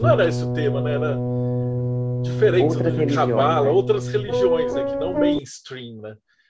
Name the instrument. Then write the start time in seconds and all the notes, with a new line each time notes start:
tuba
0.01 B2
4.28 B3
4.71 C#4
5.14 D4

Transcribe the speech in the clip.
Não era esse o tema, né? Era diferentes, outras religiões, cabala, né? outras religiões, né? Que não mainstream, né?